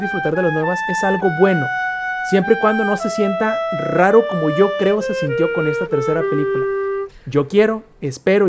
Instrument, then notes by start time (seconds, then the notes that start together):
clarinet
0.00 G5
0.33 G#5
0.62 A5
1.21 F#5
2.41 G5
2.99 E5
4.07 D5
4.97 C5
5.27 A#4
5.89 A4
6.18 G4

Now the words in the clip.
disfrutar de las nuevas es algo bueno. Siempre y cuando no se sienta raro como yo creo se sintió con esta tercera película. Yo quiero, espero